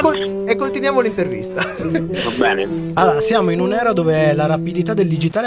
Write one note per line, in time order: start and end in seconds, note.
0.00 1.17 G3
1.17 1.77 F#3
1.80 2.07 E3
2.07 2.36 F#3
2.37 2.66 G3
2.66 2.96 E3
2.99 3.56 A3
3.56 4.16 B3
4.16 5.32 E3